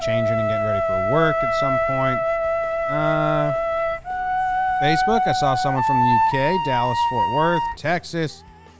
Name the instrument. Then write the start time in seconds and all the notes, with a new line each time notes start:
flute
0.00 E5
4.03 F#5
5.75 A5
6.30 A#5